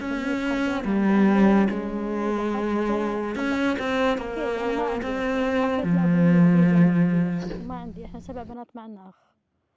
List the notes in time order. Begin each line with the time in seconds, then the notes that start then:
0.00 C#4
0.84 G3
1.70 G#3
3.35 C#4
3.78 C4
4.17 A#3
5.02 C4
5.83 F3